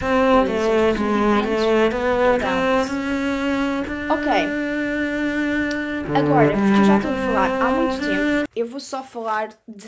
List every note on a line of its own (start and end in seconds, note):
0.01 0.47 C4
0.47 0.95 A3
0.96 1.44 G#3
1.44 1.91 A3
1.91 2.40 B3
2.42 2.87 C4
2.87 3.84 C#4
3.87 6.04 D4
6.07 6.53 D3
6.53 7.01 G3
7.02 7.99 C4
7.99 8.46 D4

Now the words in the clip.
E somos pessoas diferentes, então isso. Ok. Agora, porque eu já estou a falar há muito tempo, eu vou só falar de